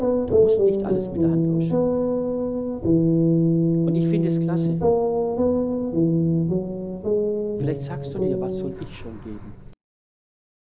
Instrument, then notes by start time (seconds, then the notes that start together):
tuba
0.00 B3
0.31 A3
0.58 G3
0.88 F#3
1.15 E3
1.70 B3
2.84 E3
4.81 A#3
5.37 B3
5.93 E3
6.49 F#3
7.03 G#3
7.59 C#3
8.17 F#3